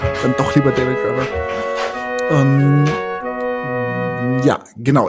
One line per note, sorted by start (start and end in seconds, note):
0.00 0.61 C#4
0.00 1.28 G#4
0.00 0.64 C#5
0.00 1.93 E5
0.64 1.29 G#3
0.64 1.28 B4
1.29 1.93 A#3
1.29 4.50 F#4
1.29 1.93 C#5
1.93 2.58 B3
1.93 2.60 B4
1.93 2.57 D#5
2.57 3.21 F#3
2.57 3.22 A#4
2.57 3.22 C#5
3.21 4.50 B3
3.21 4.50 B4
3.21 4.50 D#5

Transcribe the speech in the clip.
dann doch lieber David Graeber. Ähm, ja, genau.